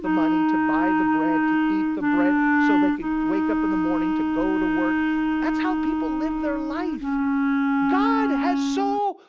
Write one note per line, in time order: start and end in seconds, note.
0.00 1.98 D#4
1.98 2.98 D4
2.98 6.98 D#4
7.00 8.99 C#4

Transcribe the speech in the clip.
the money, to buy the bread, to eat the bread, so they could wake up in the morning to go to work. That's how people live their life. God has so